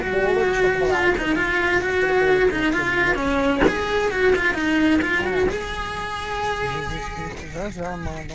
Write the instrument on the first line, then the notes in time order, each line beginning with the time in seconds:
cello
0.00 F#4
0.91 F4
1.17 D#4
1.35 F4
1.81 F#4
2.50 D#4
2.73 F4
3.15 C#4
3.68 G#4
4.11 F#4
4.35 F4
4.54 D#4
5.01 F4
5.24 F#4
5.49 G#4